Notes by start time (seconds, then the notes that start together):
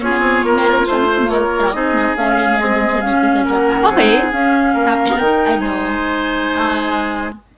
0.00 C#4 F4 G#4 C#5
0.20 C4
0.43 A#3 A#4
0.86 A3 C5
1.28 A#3 A#4 C#5
1.72 C4 D#4 G#4 D#5
2.15 C#4 F5
2.57 G#3 C4 D#5
3.01 C#4 F5
3.44 A#3 A#4 F#5
3.87 C4 D#4 G#4
4.32 C#4 F5
4.73 A#3 A#4
5.17 D#3 D#4 G5
5.58 G#3 C5 G#5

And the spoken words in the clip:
ng meron siyang small truck na foreigner din siya dito sa Japan. okay. Tapos, ano, ah,